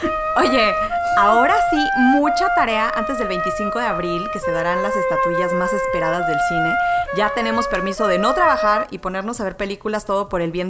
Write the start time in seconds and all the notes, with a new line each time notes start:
0.00 D#5
0.89 F5
1.75 G5
2.23 F5
2.68 D#5
4.42 C5
6.17 F5
7.06 C#5
7.96 D#5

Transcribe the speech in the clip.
Oye, ahora sí, mucha tarea antes del 25 de abril, que se darán las estatuillas más esperadas del cine. Ya tenemos permiso de no trabajar y ponernos a ver películas todo por el bien